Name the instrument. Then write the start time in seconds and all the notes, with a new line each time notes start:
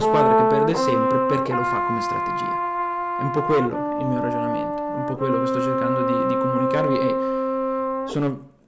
trombone
0.00 A3
0.75 C4
1.51 F4
3.70 D4
5.17 C4